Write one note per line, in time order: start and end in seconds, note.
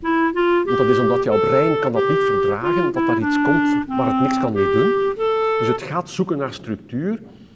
0.02 0.33 E4
0.33 0.65 F4
0.65 1.27 G4
1.27 1.91 A4
1.93 2.57 G4
2.61 2.92 F4
2.92 3.20 E4
3.20 3.85 D4
3.86 4.51 C4
4.52 5.16 G4
5.16 5.80 A4